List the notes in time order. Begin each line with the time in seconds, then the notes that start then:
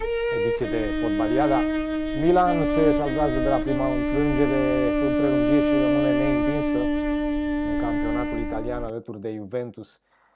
0.00 A#4
0.62 D#4
2.45 D4
3.05 D#4
3.65 D4